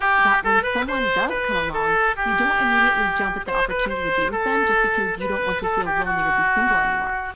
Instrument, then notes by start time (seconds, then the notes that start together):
oboe
0.00 G4
0.44 A4
0.62 B4
0.87 C5
1.29 B4
1.73 A4
2.16 G4
3.46 C5
3.69 B4
3.88 C5
4.31 A4
5.20 B4
5.62 A4
5.85 G4
6.04 F#4